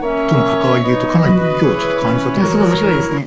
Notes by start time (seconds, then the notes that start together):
0.00 A#3 C#4 C#5 E5
0.82 B3 D#4 D#5
1.22 F#4 B4
1.61 E3 G#4 C#5
2.01 C#4
2.40 F#3 F#4 A#4
2.81 E4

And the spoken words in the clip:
との関わりでいうとかなり今日ちょっと感じたところなんいやすごい面白いですね。